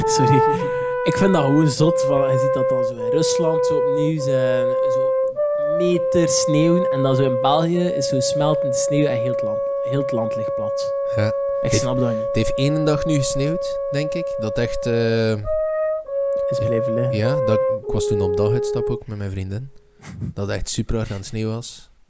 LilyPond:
\new Staff \with { instrumentName = "horn" } { \time 4/4 \tempo 4 = 101 a'4 b'2 c''4~ | c''4 b'2 c''4~ | c''4 d''4 c''2~ | c''4 cis''2.~ |
cis''1~ | cis''1~ | cis''2 dis''4 cis''4~ | cis''4 c''4 gis'2 | }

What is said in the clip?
Sorry. Ik vind dat gewoon zot. Van, je ziet dat dan zo in Rusland zo opnieuw zijn. Zo meter sneeuw. En dan zo in België is zo smeltende sneeuw en heel het land, heel het land ligt plat. Ja. Ik Heeft- snap dat niet. Het heeft één dag nu gesneeuwd, denk ik. Dat echt... eh, Is blijven liggen. ja, dat, ik was toen op daguitstap ook met mijn vriendin. Dat het echt super hard aan het sneeuw was.